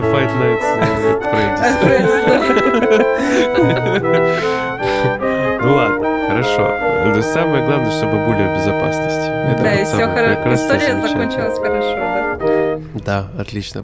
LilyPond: <<
  \new Staff \with { instrumentName = "trumpet" } { \time 4/4 \tempo 4 = 150 e''2. fis''4 | g''4 fis''4 e''4 fis''8 g''8 | fis''2 e''4 fis''4 | g''4 dis''4 f''4 g''4 |
f''2 g''2~ | g''1~ | g''1~ | g''4 f''2 dis''4 | }
  \new Staff \with { instrumentName = "horn" } { \time 4/4 a'1 | b'4 a'4 g'4 c''4 | b'4. a'8 g'4 a'4 | b'4 c''4 ais'2 |
c''4 ais'2.~ | ais'1~ | ais'1 | c''2 ais'8 gis'8 g'4 | }
  \new Staff \with { instrumentName = "trombone" } { \time 4/4 cis'4. d'8 e'8 cis'8 d'4~ | d'8. b16 c'8 d'8 e'2~ | e'4 dis'4 b4 c'4 | d'4 g'8 gis'8 f'4 dis'8 d'8 |
dis'4 d'4 dis'2~ | dis'1~ | dis'1~ | dis'2 d'4 ais4 | }
  \new Staff \with { instrumentName = "tuba" } { \time 4/4 a,4 a8 b8 cis'8 a8 d'8 cis'8 | b8 g8 a8 b8 c'8 b8 a4 | b4 b,4 e4 a4 | g4 c'4 d'4 dis'4 |
gis4 ais4 dis2~ | dis1~ | dis2 dis'4. d'8 | c'8 ais8 gis4 ais4 dis4 | }
>>